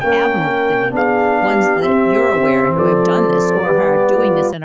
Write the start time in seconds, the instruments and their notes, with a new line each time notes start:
0.00 tuba A#3, trombone C#4, horn A#4, trumpet G5
0.90 tuba B3, trombone D4, horn G#4, trumpet F5
1.39 horn G4
1.82 trombone C4, tuba C4, trumpet E5
2.74 tuba F3, horn A4, trumpet D5
3.62 tuba G3, trombone B3, horn G4
4.10 horn F4